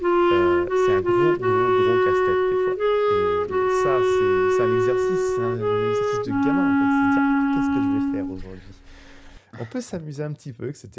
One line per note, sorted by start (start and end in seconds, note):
0.00 0.66 F4
0.66 1.01 F#4
1.02 1.37 F4
1.39 2.76 F#4
2.76 3.46 G#4
3.48 5.57 F#4
5.57 6.26 G#4
6.26 8.35 C#4